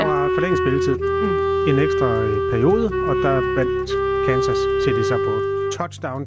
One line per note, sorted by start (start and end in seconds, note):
0.00 0.97 F#4
0.98 2.88 G4
2.88 3.85 F#4
3.87 5.77 G4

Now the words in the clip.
ja. var forlænget spilletid. Mm. En ekstra øh, periode, og der vandt Kansas City sig på touchdown